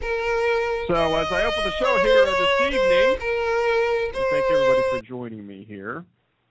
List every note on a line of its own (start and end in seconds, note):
0.01 0.92 A#4
0.95 1.84 D#5
1.84 2.04 C#5
2.04 2.25 C5
2.25 2.70 C#5
2.71 3.17 C5
3.20 4.11 A#4
4.13 5.01 C5